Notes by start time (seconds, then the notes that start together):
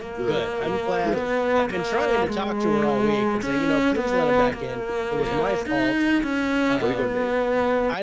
0.00 A#3
1.13 B3
1.70 A#3
2.27 G#3
3.42 C#4
3.95 B3
4.53 A#3
5.66 D#4
6.23 C#4
6.80 B3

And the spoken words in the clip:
Good. I'm glad. Good. I've been trying to talk to her all week and say, you know, please let him back in. It was Yeah. my fault. Way to go, Um, Dave. I